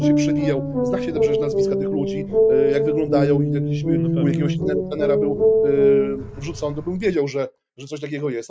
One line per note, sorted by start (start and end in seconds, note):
0.00 0.38 D4
0.38 0.74 C#4
0.74 1.12 B3
1.14 1.52 A3
1.52 2.29 G3
2.31 3.06 A3
3.06 3.83 D3
3.83 4.59 E3
4.60 4.98 F#3
4.98 5.36 G#3
5.38 5.76 A3
5.76 6.15 G#3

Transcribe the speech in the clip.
się przewijał. Zna się te przecież nazwiska tych ludzi, e, jak wyglądają i jak gdzieś by No u jakiegoś innego trenera był e, wrzucony, to bym wiedział, że, że coś takiego jest.